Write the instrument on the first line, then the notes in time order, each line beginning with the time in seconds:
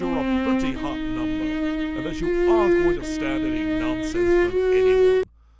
viola
0.00 C4
0.75 D#4
2.22 F4
3.01 D#4
4.14 F4
4.49 F#4